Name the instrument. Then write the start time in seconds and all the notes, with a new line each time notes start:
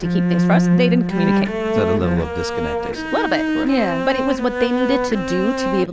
cello
0.03 F3
1.10 G3
1.47 A3
2.02 F3
2.20 A#3
2.94 D#4
3.68 C4
4.38 B3
5.13 C4